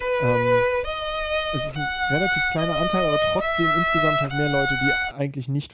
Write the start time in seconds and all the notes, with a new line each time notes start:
0.00 B4
0.84 D#5
1.75 F#5
2.57 D#5
3.41 E5
4.29 F#5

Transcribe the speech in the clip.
ähm, es ist ein relativ kleiner Anteil, aber trotzdem insgesamt halt mehr Leute, die eigentlich nicht